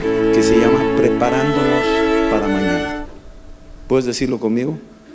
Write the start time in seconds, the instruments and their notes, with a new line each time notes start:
0.00 cello A2, viola C#4, violin E4 A4
1.21 cello A3, violin A4 E5
1.53 cello B3, viola D4
1.82 cello C#4, viola E4
2.43 cello D4, viola D4, violin F#5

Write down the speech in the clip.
que se llama Preparándonos para mañana. ¿Puedes decirlo conmigo?